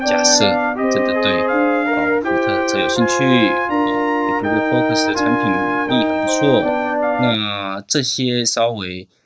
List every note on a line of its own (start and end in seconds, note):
0.00 0.77 B3
0.00 0.75 D4
0.00 0.75 D5
0.00 0.37 G5
0.40 0.76 F5
0.75 1.50 C4
0.75 1.11 G4
0.75 1.87 C5
0.75 1.47 D#5
1.14 1.86 G#4
1.47 2.22 D4
1.47 2.21 F5
1.86 2.22 A#4
1.86 2.23 A#4
2.22 2.94 E4
2.22 2.96 G4
2.22 3.70 C5
2.22 2.96 G5
2.94 3.67 F4
2.94 4.42 F4
2.94 3.69 G#5
3.68 4.41 D4
3.68 6.25 A#4
3.68 4.43 A#5
4.42 5.15 D#4
4.42 5.14 D#4
4.42 5.16 G5
5.14 5.89 D4
5.14 5.87 F4
5.14 5.88 G#5
5.88 6.62 D#4
5.88 6.63 D#4
5.88 6.98 G5
6.25 6.61 C5
6.61 7.35 B3
6.61 7.35 D4
6.61 7.35 D5
7.01 7.35 F5